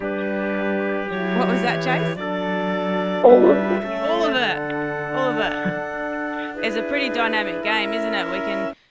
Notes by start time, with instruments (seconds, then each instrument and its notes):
0.00 cello G3, horn D4, trumpet G4, clarinet B4
1.09 cello F#3, horn E4, clarinet C#5
1.65 cello E3
2.16 cello F#3, horn D4, trumpet A4, clarinet D5
3.27 cello G3, trumpet B4, clarinet E5
3.80 cello A3, horn C#4, trumpet A4
4.35 cello D3, horn D4, clarinet F#5
5.45 cello D4
6.53 horn E4, trumpet G#4, clarinet B4
7.62 cello C#4, trumpet A#4, clarinet E5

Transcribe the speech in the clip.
What was that, Chase? All of them. All of it. All of it. It's a pretty dynamic game, isn't it? We can